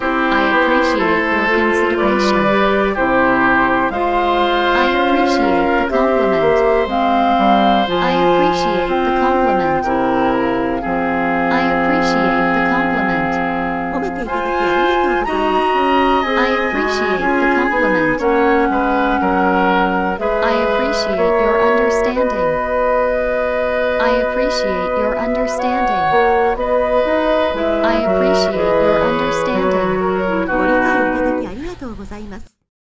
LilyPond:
<<
  \new Staff \with { instrumentName = "flute" } { \time 4/4 \tempo 4 = 61 c''2 d''4 c''4 | f''2 e''4 f''4 | gis''4 g''4. f''4.~ | f''2~ f''8 gis''4 ais''8~ |
ais''8 gis''2 fis''4.~ | fis''8 e''2 dis''4.~ | dis''4. e''8 fis''4 dis''4 | e''4 dis''8 cis''4. b'4 | }
  \new Staff \with { instrumentName = "oboe" } { \time 4/4 g'4 a'4 b'4 g'4 | c''4. ais'8 c''2~ | c''2 ais'4 gis'4~ | gis'2~ gis'8 c''4 dis''8~ |
dis''4. gis'4 cis''8 b'8 ais'8~ | ais'8 b'4 cis''4 b'4.~ | b'2 cis''4 b'4~ | b'8 ais'8 b'4. ais'8 fis'4 | }
  \new Staff \with { instrumentName = "clarinet" } { \time 4/4 e'4. f'4 g'8 e'4 | f'2 g'4 c'4 | f'2 e'4 c'4~ | c'2~ c'8 f'4 fis'8~ |
fis'8 gis'8 fis'8 f'8 dis'8 cis'4.~ | cis'8 gis'4 fis'2~ fis'8~ | fis'1 | e'8 fis'8 gis'4 fis'8. e'16 dis'4 | }
  \new Staff \with { instrumentName = "bassoon" } { \time 4/4 c'8 b8 a4 g4 c4 | gis4 cis'4 c'8 ais8 gis8 g8 | f4 c'4 c4 f4~ | f2~ f8 f'4 dis'8 |
cis'8 c'8 gis8 cis'8 b8 ais8 gis8 fis8~ | fis8 gis4 ais4 b4.~ | b2~ b8 ais8 b8 dis'8 | gis8 fis8 e4 fis4 b,4 | }
>>